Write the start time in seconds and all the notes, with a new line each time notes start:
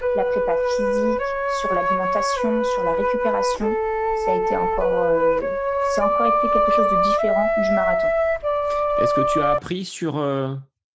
0.00 B4
1.19 C#5
2.37 B4
3.60 A4
4.79 B4
5.40 C#5
5.99 D5
7.17 E5
8.42 D5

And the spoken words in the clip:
la prépa physique, sur l'alimentation, sur la récupération. Ça a été encore, euh, c'est encore été quelque chose de différent du marathon. Est-ce que tu as appris sur, euh,